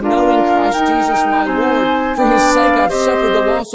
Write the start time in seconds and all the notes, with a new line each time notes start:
0.00 D4 F4 A#4 F5
0.73 D#4 G5
1.45 C4 C5 G#5
2.17 B3 D4 D5 G5
2.55 F5
2.87 C4 G4 C5 D#5